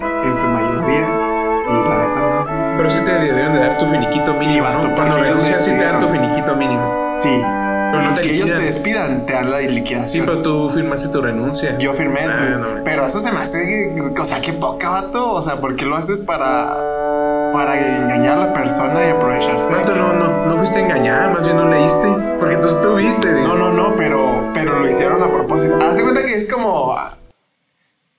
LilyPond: <<
  \new Staff \with { instrumentName = "flute" } { \time 4/4 \tempo 4 = 73 e''4 cis''4 d''4 e''4 | fis''1~ | fis''4 g''4 e''2~ | e''1~ |
e''1 | fis''1 | e''2 d''4 e''16 d''8. | cis''2 b'8 a'8 g'4 | }
  \new Staff \with { instrumentName = "flute" } { \time 4/4 b'4 a'4. gis'8 a'4~ | a'1 | b'2 a'2~ | a'1~ |
a'1~ | a'2. b'4~ | b'4 a'8 g'8 fis'4 e'4~ | e'2 fis'4 e'4 | }
  \new Staff \with { instrumentName = "horn" } { \time 4/4 e'2 d'4 e'4 | d'1~ | d'2 cis'2~ | cis'1~ |
cis'1 | d'1~ | d'4 cis'4 d'4 b4 | a2 fis4 b4 | }
  \new Staff \with { instrumentName = "bassoon" } { \time 4/4 gis4 a4 b4 cis'4 | d'2 d4 d'4 | b4 g4 a2~ | a1~ |
a1 | d2 d'8 cis'8 b8 a8 | g4 a4 b4 gis4 | a2 dis4 e4 | }
>>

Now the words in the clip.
en su mayoría. Y la neta, no, no hice Pero nada. sí te debieron de dar tu finiquito Sí, mínimo, vato, ¿no? Cuando porque renuncias sí te dan tu finiquito mínimo. Sí. Pero y no te si ellos te despidan, te dan la Sí, liquidación. pero tú firmaste tu renuncia. Yo firmé, Ah, no pero eso se me hace, o sea, qué poca, vato. O sea, ¿por qué lo haces para, para engañar a la persona y aprovecharse? que- no, no, no fuiste engañada, más bien no leíste. Porque entonces tú viste. de- No, no, no, pero, pero lo hicieron a propósito. Haz de cuenta que es como.